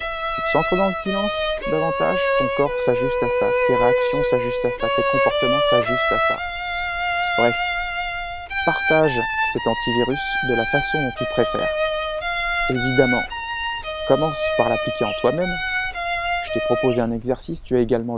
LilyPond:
\new Staff \with { instrumentName = "violin" } { \time 4/4 \tempo 4 = 113 e''2 dis''4 cis''4~ | cis''4 b'2.~ | b'4 cis''4 d''4 e''4 | f''1 |
g''4 a''4 ais''4 g''4~ | g''4 dis''2 f''4 | fis''4 ais''4 dis''2~ | dis''4 fis''4 f''4 dis''4 | }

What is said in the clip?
Tu te centres dans le silence davantage, ton corps s'ajuste à ça, tes réactions s'ajustent à ça, tes comportements s'ajustent à ça. Bref, partage cet antivirus de la façon dont tu préfères. Évidemment, commence par l'appliquer en toi-même, je t'ai proposé un exercice. Tu as également